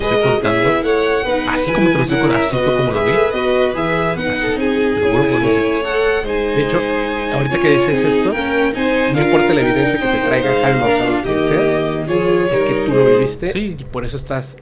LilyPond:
<<
  \new Staff \with { instrumentName = "violin" } { \time 4/4 \tempo 4 = 144 dis''4 e''4 fis''2 | gis''4 fis''8 e''8 dis''4 e''4 | dis''4 e''4 fis''4 gis''4~ | gis''2 fis''4 gis''4~ |
gis''1 | g''4 gis''4 f''4 g''4~ | g''4 f''2 dis''4~ | dis''4 cis''2 c''4 | }
  \new Staff \with { instrumentName = "violin" } { \time 4/4 b'8 ais'8 gis'4 cis''4 b'4~ | b'4 ais'4 b'2~ | b'2~ b'8 a'8 gis'4~ | gis'4 cis''2 c''4~ |
c''2 cis''4 gis'4 | ais'4 c''4 ais'2 | c''2 ais'8 f'8 g'4~ | g'4 gis'4 ais'4 gis'4 | }
  \new Staff \with { instrumentName = "viola" } { \time 4/4 gis'8 fis'8 e'2 dis'4 | e'8. dis'16 e'4 fis'4 gis'4 | fis'4 gis'4 dis'2 | e'2 a'4 dis'4~ |
dis'2 f'4 dis'4 | cis'4 dis'4 f'4 dis'4~ | dis'2 d'4 ais4~ | ais4 f'4 dis'2 | }
  \new Staff \with { instrumentName = "tuba" } { \time 4/4 gis4 cis'8 b8 a4 b4 | e4 cis'4 b4 gis8 a8 | b4 e4 b4 c'4 | cis'4 a2 gis4~ |
gis2 cis'4 c'4 | ais4 c'4 d'4 dis'8 d'8 | c'8 ais8 gis4 ais4 dis4~ | dis4 f4 g4 gis4 | }
>>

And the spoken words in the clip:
estoy contando, así como te lo estoy contando, así fue como lo vi. Así, te lo juro por mis es. hijos. De hecho, ahorita que dices esto, no importa la evidencia que te traiga Jaime Maussan o quien sea, es que tú lo viviste Sí. y por eso estás